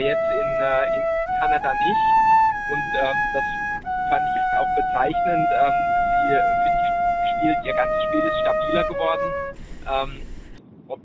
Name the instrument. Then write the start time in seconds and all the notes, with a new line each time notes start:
flute
0.00 E5
1.26 F#5
1.60 G#5
1.91 A5
2.52 G#5
3.84 F#5
5.12 F5
7.63 D#5
8.91 C#5